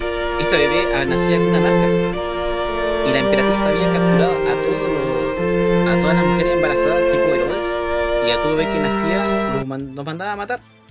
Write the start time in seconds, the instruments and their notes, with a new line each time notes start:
0.00 cello A#3, viola F4, violin A#4 D5
1.06 cello F3, violin A4 C5
2.12 cello A#3, violin A#4 D5
2.67 cello A3
3.18 cello G3, viola G4
3.74 cello F3
4.26 cello D#3, violin C5
5.35 cello F3, viola F4, violin A4
5.89 violin A#4
6.42 cello A3, violin C5
7.48 cello A#3, violin A#4 D5
8.56 cello G3, viola G4, violin E5